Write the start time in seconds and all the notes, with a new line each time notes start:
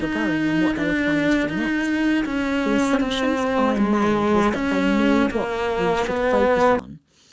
0.00 D#4
0.76 D4
1.48 D#4
2.25 C#4
3.00 C4
3.77 G#3
4.54 C#4
5.30 A#3
6.07 B3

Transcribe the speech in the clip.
were going, and what they were planning to do next. The assumptions I made was that they knew what we should focus on.